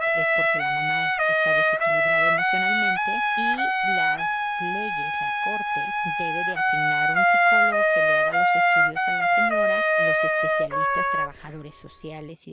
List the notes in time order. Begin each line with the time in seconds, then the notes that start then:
0.00 E5
0.59 F#5
1.19 D#5
1.80 E5
2.38 F#5
2.96 G#5
3.57 F#5
4.17 G#5
6.55 F#5
7.15 F5
7.71 D#5
8.32 F5
8.95 F#5
9.21 F5
9.50 D#5
10.71 C#5